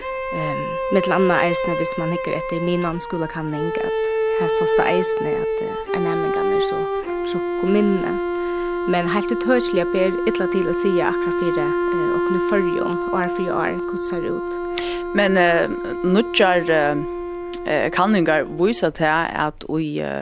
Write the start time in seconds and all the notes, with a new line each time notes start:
0.00 C5
2.93 A#4
3.51 A4
5.86 G4
7.05 F4